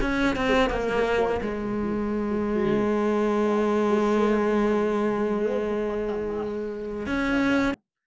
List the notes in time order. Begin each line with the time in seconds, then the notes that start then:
0.00 C#4
0.35 C4
0.70 A#3
1.41 G#3
7.06 C#4